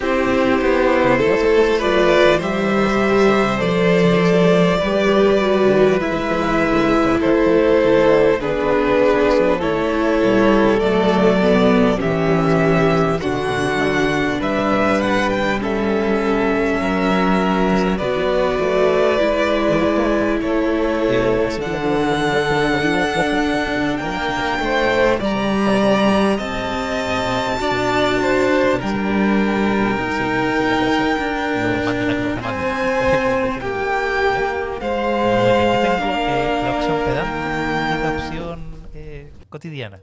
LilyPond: <<
  \new Staff \with { instrumentName = "violin" } { \time 4/4 \tempo 4 = 50 c''4. d''8 e''4 d''4~ | d''4 e''4 c''4 b'4 | cis''4 d''4 e''4 fis''4 | e''8 fis''16 g''16 e''2 d''4~ |
d''4 cis''4 fis''2 | g''4 ais''4 a''2 | g''2. gis''4 | g''4 f''2 g''4 | }
  \new Staff \with { instrumentName = "violin" } { \time 4/4 g'4 a'8 b'8 c''2 | b'2 a'4 gis'4 | a'2 g'4 fis'4 | b'4 a'4 ais'4 b'4~ |
b'4 a'2. | ais'8 c''8 d''4 dis''4 d''8 c''8 | ais'2. c''4 | g'4 c''4 ais'2 | }
  \new Staff \with { instrumentName = "viola" } { \time 4/4 e'4. f'8 g'4 a'4 | g'8 fis'8 e'2 d'4 | e'4 a8 b8 cis'4 d'4~ | d'4 cis'2 fis'4 |
e'2 d'2~ | d'4 g'2 fis'4 | d'4 dis'2.~ | dis'2 d'4 ais4 | }
  \new Staff \with { instrumentName = "cello" } { \time 4/4 c'8 b8 a4 g4 f4 | g4 gis4 a4 b4 | a8 g8 fis4 e4 d4 | g2 fis4 b8 a8 |
gis4 a4 d4 d'4 | ais8 a8 g4 c'4 d'4 | g4 dis'4 d'4 c'4 | ais4 gis4 ais4 dis4 | }
>>